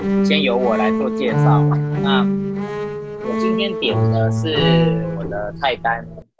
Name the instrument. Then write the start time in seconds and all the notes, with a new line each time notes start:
double bass
0.00 G3
0.65 A3
1.31 D3
1.95 G3
2.59 G#3
3.24 A3
3.91 A2
4.57 E3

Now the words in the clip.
先由我来做介绍哈。那我今天点的是我的菜单，